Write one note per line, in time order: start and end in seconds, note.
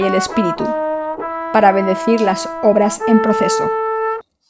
0.00 0.29 F#4
0.30 0.58 E4
0.58 1.18 D#4
1.20 2.99 E4
2.99 4.19 A4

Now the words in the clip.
y el Espíritu, para bendecir las obras en proceso.